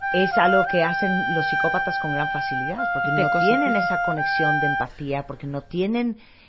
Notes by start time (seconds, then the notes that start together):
0.00 G5
0.31 F5
0.64 G5
2.76 F5
4.15 G5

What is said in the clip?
Es algo que hacen los psicópatas con gran facilidad, porque no tienen esa conexión de empatía, porque no tienen